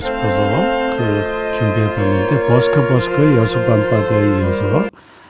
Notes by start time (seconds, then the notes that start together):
0.00 A3 C4 C5 F5
0.98 F4 D#5
1.96 A#3 C#5
2.46 A#4
2.94 F3 C5
3.92 A4
4.39 G3 A#4